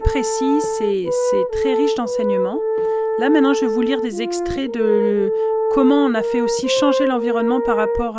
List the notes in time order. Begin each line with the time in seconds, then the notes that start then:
0.00 A4
1.03 B4
1.49 A4
2.02 B4
2.51 A4
4.11 F4
4.64 A#4
5.15 A4
6.13 A#4
6.62 C5
7.12 A#4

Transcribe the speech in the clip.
précis, c'est très riche d'enseignements. Là maintenant, je vais vous lire des extraits de comment on a fait aussi changer l'environnement par rapport